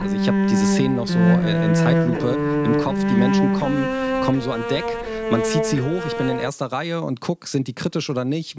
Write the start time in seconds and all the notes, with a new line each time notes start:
0.00 G3
1.08 F3
1.41 E3
2.19 D3
2.87 G3
3.62 C4
4.34 A#3
5.04 A3
5.78 A#3